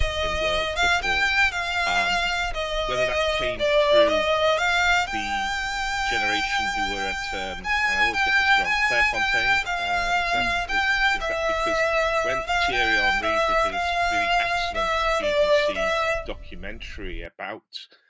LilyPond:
\new Staff \with { instrumentName = "violin" } { \time 4/4 \tempo 4 = 118 dis''4. f''8 g''4 f''4~ | f''4 dis''2 d''4 | dis''4 f''4 g''2~ | g''2. gis''4 |
g''4 gis''4 g''4 f''4~ | f''4 g''4 e''2~ | e''8 f''8 g''4 e''4 f''4~ | f''4 e''4 d''4 e''4 | }